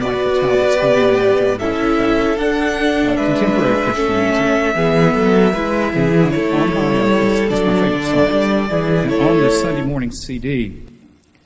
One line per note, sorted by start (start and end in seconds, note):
0.00 1.59 B3
0.00 0.77 F#4
0.00 1.58 B4
0.00 1.58 D5
0.77 1.56 G4
1.59 2.37 C#4
1.59 2.38 E4
1.59 3.16 A4
1.59 2.37 E5
2.37 3.16 D4
2.37 3.95 D4
2.37 3.16 F#5
3.16 3.96 G#3
3.16 3.95 B4
3.16 6.30 E5
3.95 4.74 A3
3.95 4.74 C#4
3.95 4.74 A4
4.74 5.14 E3
4.74 5.54 B3
4.74 5.14 G#4
5.14 5.53 F#3
5.14 5.53 A4
5.53 5.92 G#3
5.53 7.49 E4
5.53 5.92 B4
5.92 6.32 E3
5.92 6.33 G#4
6.30 6.72 A3
6.30 8.69 A4
6.30 7.48 C#5
6.72 7.51 G3
7.49 7.90 F#3
7.49 8.67 D4
7.49 9.08 D5
7.90 8.29 D3
8.29 8.69 G3
8.69 9.08 E3
8.69 9.88 E4
8.69 9.08 G#4
9.08 9.88 A3
9.08 9.87 A4
9.08 9.87 C#5